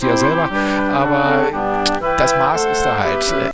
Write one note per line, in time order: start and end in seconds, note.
0.00 0.49 C3
0.00 0.49 E4
0.00 1.00 G4
0.00 0.51 C5
0.49 0.99 G3
0.49 1.22 D4
0.49 1.02 B4
1.00 1.50 D3
1.00 1.50 F#4
1.00 1.51 A4
1.22 1.48 C4
1.50 2.00 G2
1.50 2.00 B3
1.50 2.00 D4
1.50 2.02 G4
2.00 2.50 E3
2.00 2.51 E4
2.00 2.50 B4
2.00 2.53 G5
2.50 3.02 A3
2.50 3.01 A4
2.50 3.02 C5
2.50 3.03 F#5
3.01 3.26 B3
3.01 3.51 G4
3.01 3.51 B4
3.01 3.51 E5
3.26 3.51 C#4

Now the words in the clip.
die ja selber, aber das Maß ist da halt äh,